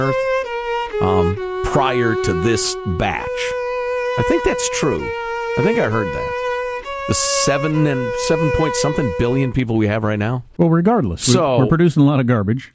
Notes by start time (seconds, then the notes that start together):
0.00 C5
0.44 A#4
0.91 G#4
1.36 F#4
3.18 B4
4.98 A#4
5.91 B4
6.84 C#5
7.72 B4